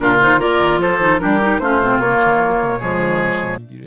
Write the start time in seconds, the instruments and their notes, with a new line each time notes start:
0.00 bassoon A#2, clarinet D4, oboe F4, flute A#4
0.21 clarinet D#4, flute C5
0.39 bassoon A#3, clarinet F4, oboe A#4, flute D5
0.78 bassoon F3, oboe A4, flute C5
0.99 clarinet D#4
1.19 bassoon G3, clarinet D4, oboe G4, flute A#4
1.41 clarinet D#4
1.58 bassoon A3, clarinet C#4, oboe F4, flute C5
1.82 clarinet C4
1.99 bassoon A#3, clarinet A#3, flute C#5
2.79 bassoon F3, clarinet G#3, oboe G#4